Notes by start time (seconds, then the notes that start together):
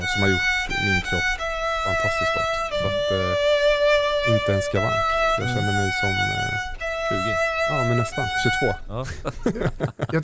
0.00 F#5
0.69 G5
1.04 F#5
1.38 E5
2.71 D5
4.75 E5
5.40 F#5
6.80 E5
8.11 F#5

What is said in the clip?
och som har gjort min kropp fantastiskt gott. Så att eh, inte en skavank. Jag Mm. känner mig som eh, 20? Ja men nästan, 22. Ja. Jag